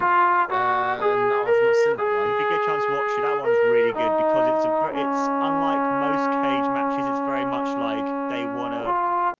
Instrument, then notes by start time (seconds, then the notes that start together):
trombone
0.00 F4
0.49 F#4
1.01 G#4
1.46 A#4
1.97 G#4
3.43 A#4
3.95 D#4
4.91 C#4
8.85 F4